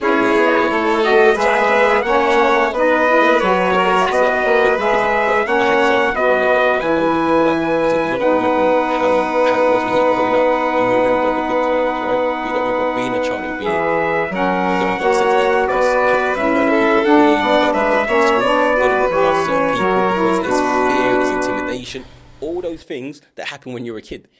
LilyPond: <<
  \new Staff \with { instrumentName = "trumpet" } { \time 4/4 \tempo 4 = 88 cis''4. dis''8 e''4 fis''4 | dis''4 cis''4 dis''4 e''4 | fis''4 dis''4 gis''2 | fis''1~ |
fis''1 | e''4 fis''2 d''4 | e''4 fis''4 e''4 d''4 | cis''2 b'2 | }
  \new Staff \with { instrumentName = "violin" } { \time 4/4 gis'4 a'4 b'4 cis''4 | b'4. ais'8 b'2 | cis''4 b'2.~ | b'1~ |
b'1~ | b'4 ais'4 cis''4 b'4~ | b'8 a'4 d''8 b'8 cis''4 b'8~ | b'4 ais'4 fis'2 | }
  \new Staff \with { instrumentName = "saxophone" } { \time 4/4 e'4. fis'8 gis'4 cis'4 | dis'8 e'8 fis'2 gis'4 | cis'4 fis'4 e'2 | dis'1~ |
dis'1 | gis'4 cis'4 fis'2 | e'4 d'4. cis'8 d'8 fis'8 | g'8 cis'8 fis'8 e'8 d'2 | }
  \new Staff \with { instrumentName = "bassoon" } { \time 4/4 cis'8 b8 a4 gis4 ais4 | b4 fis4 b8 ais8 gis4 | ais4 b4 e2 | b1~ |
b1 | e4 fis4 ais4 b4 | cis'4 d'8 b8 gis8 ais8 b4 | e4 fis4 b,2 | }
>>